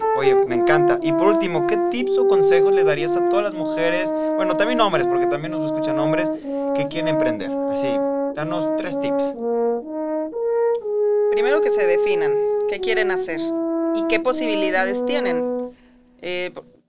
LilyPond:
\new Staff \with { instrumentName = "horn" } { \time 4/4 \tempo 4 = 122 a'8 g'8 f'4 e'4 f'4 | g'2 f'4 dis'4~ | dis'2 f'4 dis'4~ | dis'4 cis'4 dis'4 cis'4~ |
cis'4 dis'4 cis'4 ais4 | dis'4 ais'4 gis'2~ | gis'2 fis'4 e'4~ | e'4 dis'4 b2 | }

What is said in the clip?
Oye, me encanta. Y por último, ¿qué tips o consejos le darías a todas las mujeres, bueno, también hombres, porque también nos escuchan hombres, que quieren emprender? Así, danos tres tips. Primero que se definan qué quieren hacer y qué posibilidades tienen. Eh,